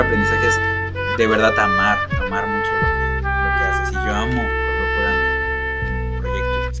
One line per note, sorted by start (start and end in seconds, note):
0.00 0.91 A4
0.94 1.17 B4
1.19 1.38 C#5
1.38 2.07 D5
2.09 2.20 C#5
2.20 2.30 B4
2.30 3.22 A4
3.22 3.92 G4
3.93 4.13 F#4
4.13 6.21 A4
6.24 6.70 B4